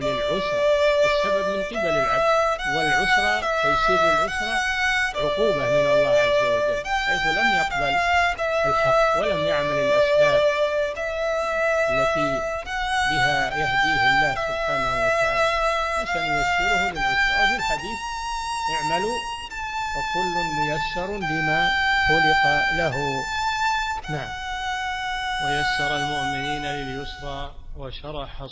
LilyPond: \new Staff \with { instrumentName = "violin" } { \time 4/4 \tempo 4 = 70 d''2 e''4 fis''4 | e''4 fis''4 d''2 | g''4 f''8. e''4 d''4~ d''16~ | d''8. e''2 fis''4 g''16~ |
g''8. e''2 f''4 g''16~ | g''8 a''16 ais''2 a''4~ a''16~ | a''8. g''2 a''4~ a''16 | fis''1 | }